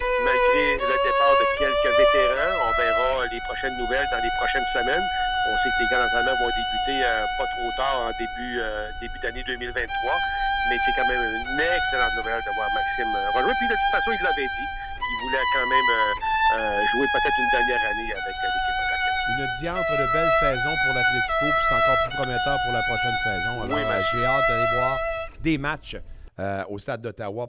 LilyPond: \new Staff \with { instrumentName = "violin" } { \time 4/4 \tempo 4 = 76 b'4 cis''4 d''4 e''4 | fis''1~ | fis''1~ | fis''8 g''2 fis''4 g''8~ |
g''2. b''16 ais''16 b''8~ | b''8 a''8 gis''2 fis''4~ | fis''4 e''4 fis''4 e''4 | fis''2 e''2 | }